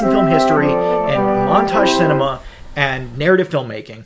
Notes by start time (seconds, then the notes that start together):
0.00 C4 G4 E5
0.55 F3 A4 D5
0.85 B3
0.98 A3
1.12 G3 B3 G4
1.70 C3 E4 C5